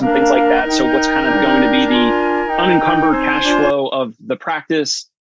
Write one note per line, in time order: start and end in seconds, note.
0.00 0.64 A#3
0.00 0.64 D4
0.00 3.10 A#4
0.00 0.62 F5
0.64 1.26 D#4
0.64 1.90 D#4
0.64 1.89 G5
1.27 2.46 D4
1.89 2.49 F4
1.89 2.49 G#5
2.46 3.07 D#4
2.46 3.41 D#4
2.46 3.10 G5
3.10 3.40 C4
3.10 3.70 C5
3.10 3.70 G#5
3.42 3.70 D4
3.42 3.70 F4